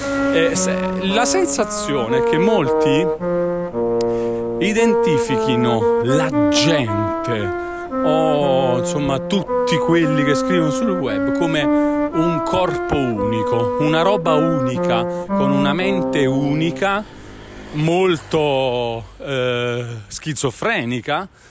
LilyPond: \new Staff \with { instrumentName = "bassoon" } { \time 4/4 \tempo 4 = 114 cis'4 fis4 cis4 gis4 | ais4 dis4 f4 ais,4~ | ais,4 ais4 a4 ais8 c'8 | d'4 e'4 f'4 c'4 |
f2 b4 c'4~ | c'4 cis'4 d'4 e'4 | f'4 b2 c'4 | f4 g4 c2 | }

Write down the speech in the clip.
Eh, la sensazione è che molti identifichino la gente o insomma tutti quelli che scrivono sul web come un corpo unico, una roba unica, con una mente unica, molto eh, schizofrenica,